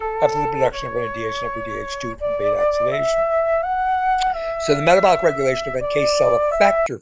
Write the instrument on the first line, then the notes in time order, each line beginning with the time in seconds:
flute
0.00 A4
0.71 C#5
2.20 D5
2.91 E5
3.62 F#5
4.33 E5
5.79 D5
6.51 E5